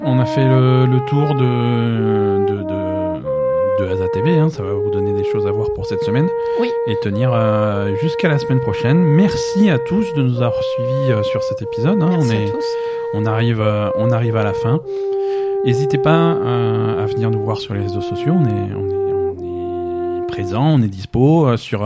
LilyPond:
\new Staff \with { instrumentName = "horn" } { \time 4/4 \tempo 4 = 93 dis'4 gis'2 g'4 | dis'4 c''4 ais'4 gis'4~ | gis'4 ais'2 c''4 | ais'1 |
c''2 ais'2~ | ais'4 c''4 ais'4 g'4~ | g'2.~ g'8 f'8~ | f'4 g'4 f'2 | }